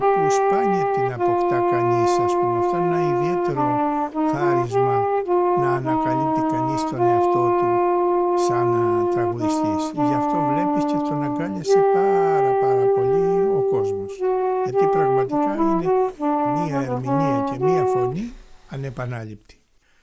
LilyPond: \new Staff \with { instrumentName = "saxophone" } { \time 4/4 \tempo 4 = 106 g'2 f'2~ | f'2~ f'16 d'4 dis'8 f'16~ | f'16 g'4 f'4 dis'4.~ dis'16~ | dis'16 f'2.~ f'8.~ |
f'8 dis'4 d'2~ d'8~ | d'8 g'2.~ g'8~ | g'4 fis'4 g'4 d'8 e'8 | fis'8 d'4 cis'16 b16 cis'4 fis'4 | }